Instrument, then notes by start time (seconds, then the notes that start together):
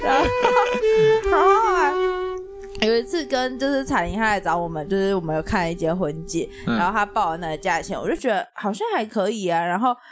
violin
0.00 B4
0.80 A4
1.22 G4
1.63 F#4
2.45 G4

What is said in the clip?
然后，然后后来有一次跟就是彩玲她来找我们，就是我们有看了一间婚戒，嗯然后她报了那个价钱，我就觉得好像还可以啊，然后